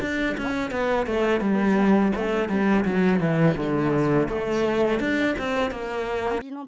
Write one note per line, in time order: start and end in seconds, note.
0.00 0.36 D4
0.37 0.70 C#4
0.70 1.06 B3
1.06 1.40 A3
1.40 2.12 G3
2.15 2.48 A3
2.48 2.84 G3
2.85 3.19 F#3
3.19 3.55 E3
3.56 4.28 D3
4.28 4.99 A3
4.99 5.35 D4
5.38 5.71 C4
5.71 6.42 A#3